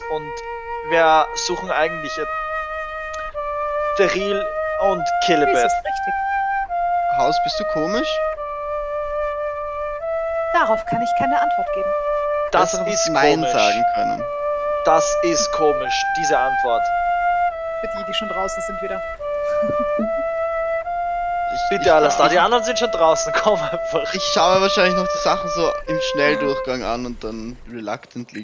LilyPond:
\new Staff \with { instrumentName = "flute" } { \time 4/4 \tempo 4 = 72 ais'2 dis''2 | d''4 dis''4 f''4 g''4 | f''4 dis''4 d''2 | e''4 f''4 d''4 e''4 |
f''4 d''2 g''4 | f''4 e''2 d''4 | e''4 f''2 e''4~ | e''4 d''2 c''4 | }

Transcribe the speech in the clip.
und wir suchen eigentlich äh, Theril und Killebeth. ist richtig. Haus, bist du komisch? Darauf kann ich keine Antwort geben. Das ist Nein komisch. sagen können. Das ist komisch, diese Antwort. Für die, die schon draußen sind wieder. Ich, Bitte ich, alles da. Die anderen sind schon draußen. Komm einfach. ich schaue mir wahrscheinlich noch die Sachen so im Schnelldurchgang an und dann reluctantly